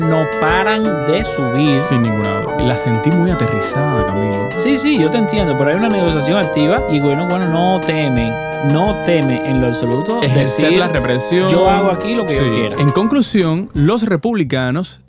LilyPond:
<<
  \new Staff \with { instrumentName = "trumpet" } { \time 4/4 \tempo 4 = 146 e''2 fis''2 | d''4 e''4 fis''2 | e''4 d''4 e''2 | fis''2 g''2 |
f''2 g''2~ | g''1 | ais''4 gis''2. | f''4 dis''2 cis''4 | }
  \new Staff \with { instrumentName = "horn" } { \time 4/4 cis''2 d''4 cis''4 | b'4 a'2.~ | a'8 g'8 fis'4 b'4 a'4~ | a'2 b'4 c''4~ |
c''4 ais'2.~ | ais'1~ | ais'4 c''2. | gis'4 ais'4 gis'2 | }
  \new Staff \with { instrumentName = "trombone" } { \time 4/4 a'2. fis'4~ | fis'4 e'4 d'2 | cis'4 d'2 cis'4 | d'2. dis'4~ |
dis'4 d'4 dis'2~ | dis'1~ | dis'1 | cis'4. c'16 ais16 c'4 f'4 | }
  \new Staff \with { instrumentName = "tuba" } { \time 4/4 a2 d4 ais4 | b4 cis'4 d'2 | a4 b8 a8 g4 a4 | d2 g4 c'8 ais8 |
gis4 ais4 dis2~ | dis2 dis'2 | g4 gis2. | cis'4 fis4 gis4 cis4 | }
>>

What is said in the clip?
no paran de subir. Sin ninguna duda. La sentí muy aterrizada, Camilo. Sí, sí, yo te entiendo, pero hay una negociación activa y el gobierno cubano no teme, no teme en lo absoluto Ejercer decir, la represión. Yo hago aquí lo que yo Sí. quiera. En conclusión, los republicanos